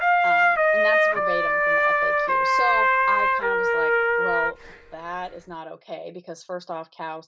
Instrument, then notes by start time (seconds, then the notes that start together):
trumpet
0.00 F5
0.57 D#5
1.15 D5
2.27 C5
3.42 A#4